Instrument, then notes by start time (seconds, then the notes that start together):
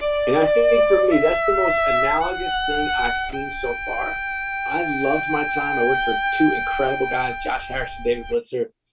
violin
0.00 D5
1.11 E5
2.20 F#5
3.32 G5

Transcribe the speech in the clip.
And I think for me, that's the most analogous thing I've seen so far. I loved my time. I worked for two incredible guys, Josh Harris and David Blitzer.